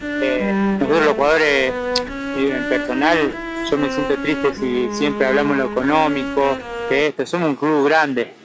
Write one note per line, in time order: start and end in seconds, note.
0.00 0.39 D4
0.39 0.80 G3
0.81 1.23 A3
1.26 1.65 A#3
1.65 2.06 B3
2.08 2.47 C#4
2.47 2.88 D4
2.88 3.30 D#4
3.33 3.74 E4
3.74 4.14 C4
4.14 4.55 C#4
4.56 5.77 G#3
5.77 6.39 C#4
6.41 6.60 C4
6.60 7.01 A#3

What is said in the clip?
Eh, nosotros los jugadores, en personal, yo me siento triste si siempre hablamos lo económico, que esto, somos un club grande